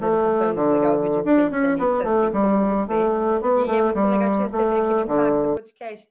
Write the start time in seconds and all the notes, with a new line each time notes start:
0.00 A3
0.55 D3
1.24 D4
1.50 C#4
1.78 B3
2.03 A3
2.33 G3
2.87 A3
3.41 B3
3.66 A3
3.94 G3
4.51 A3
5.07 D3